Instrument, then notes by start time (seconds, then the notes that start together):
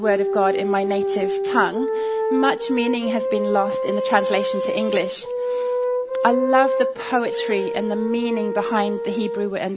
horn
0.00 G4
1.72 A4
2.57 A#4
3.02 C5
5.21 B4
6.07 C5
6.95 A#4